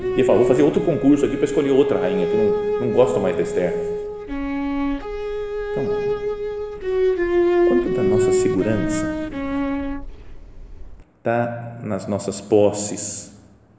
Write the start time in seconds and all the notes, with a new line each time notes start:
0.00 F#4
0.71 G#4
4.28 C#4
5.00 G#4
6.81 F#4
7.16 F4
7.85 F#4
8.59 D#4
9.31 C#4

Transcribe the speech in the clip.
E ia falar: vou fazer outro concurso aqui para escolher outra rainha, que não, não gosto mais da Esther. Então, quanto da nossa segurança está nas nossas posses,